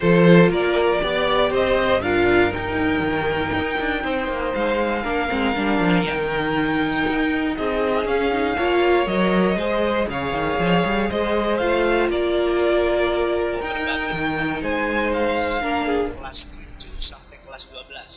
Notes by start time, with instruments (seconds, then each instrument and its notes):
0.00 cello F3, viola F4, violin A4 C5
0.50 cello A#3, violin A#4 D5
1.00 cello B3, viola G4, violin D5
1.50 cello C4, violin C5 D#5
2.01 cello D4, viola F4, violin A#4 F5
2.50 viola D#4, cello D#4, violin G5
2.99 cello D#3
3.53 cello D#4
3.79 cello D4
4.03 cello C4, violin C5
4.28 cello A#3
4.54 cello G#3, violin F5
5.02 cello A#3, viola D4, violin A#4
5.28 cello G#3, viola C4
5.55 cello G3, viola D4
5.80 cello F3
6.03 cello D#3, viola D#4, violin G5
7.07 cello D#4
7.56 cello C4, violin G#4 D#5
8.05 cello C#4, viola C#4, violin F5
8.32 viola D#4
8.57 cello A#3, viola F4, violin C#5
9.06 cello F#3, viola A#4, violin D#5
9.55 cello G#3, viola G#4, violin C5
10.07 cello C#3, violin C#5 F5
10.32 cello D#3
10.59 cello F3
10.84 cello G3
11.09 cello G#3, violin C5 D#5
11.57 cello A3, viola F4, violin F5
12.09 cello A#3, violin A#4 D5
13.60 cello D#4, viola D#4, violin G5
14.12 cello D#3
14.61 cello G#3, violin C5 G#5
15.13 violin F5
15.61 cello A#3, viola D4, violin A#4
15.86 violin G#4